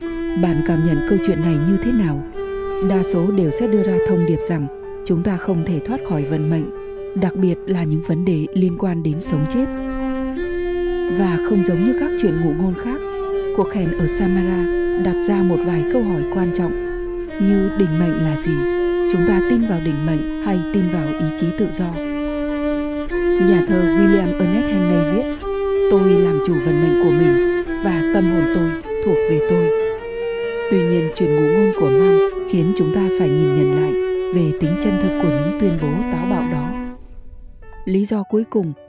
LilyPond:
\new Staff \with { instrumentName = "viola" } { \time 4/4 \tempo 4 = 52 e'2 g'4 a'4 | g'1 | c'4 f'2 g'4 | f'2. dis'4 |
f'4 dis'2 d'4 | f'8 e'8 d'4 g'4 f'4 | e'4 a'4 ais'4 a'8 g'8 | fis'2 d'4 b4 | }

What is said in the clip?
bạn cảm nhận câu chuyện này như thế nào? Đa số đều sẽ đưa ra thông điệp rằng chúng ta không thể thoát khỏi vận mệnh, đặc biệt là những vấn đề liên quan đến sống chết. Và không giống như các chuyện ngụ ngôn khác, cuộc hẹn ở Samara đặt ra một vài câu hỏi quan trọng như định mệnh là gì? Chúng ta tin vào định mệnh hay tin vào ý chí tự do? Nhà thơ william ernest henley viết, tôi làm chủ vận mệnh của mình và tâm hồn tôi thuộc về tôi. Tuy nhiên truyền ngụ ngôn của mam khiến chúng ta phải nhìn nhận lại về tính chân thực của những tuyên bố táo bạo đó. Lý do cuối cùng